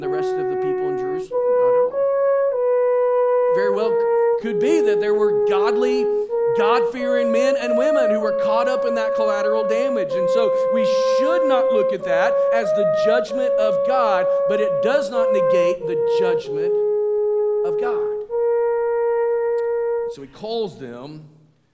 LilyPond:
\new Staff \with { instrumentName = "horn" } { \time 4/4 \tempo 4 = 95 fis'2 b'4 cis''4 | b'2 ais'4 gis'4~ | gis'2 ais'4 cis''4 | dis''4 cis''2. |
c''2. cis''4 | dis''4 cis''2. | c''4 ais'4 gis'2~ | gis'4 ais'2. | }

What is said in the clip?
the rest of the people in Jerusalem? Not at all. Very well could be that there were godly God fearing men and women who were caught up in that collateral damage. And so we should not look at that as the judgment of God, but it does not negate the judgment of God. And so he calls them